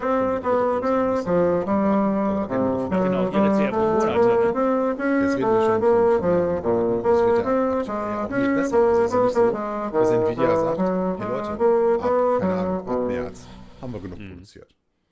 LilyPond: \new Staff \with { instrumentName = "bassoon" } { \time 4/4 \tempo 4 = 145 c'4 b4 c'4 f4 | g2 c4 fis4 | g4 a4 ais4 c'4 | cis'4 a4 ais4 f4 |
ais,4 ais4 c'4 gis4 | cis'4 ais4 b8 ais8 gis4 | dis4 e4 fis4 gis4 | ais4 b4 fis4 b,4 | }